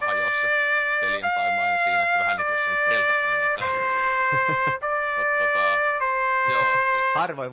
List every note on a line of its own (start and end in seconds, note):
0.01 1.21 D5
1.22 2.37 F5
2.37 3.57 D5
3.60 4.80 C5
4.81 6.00 D5
6.00 7.20 C5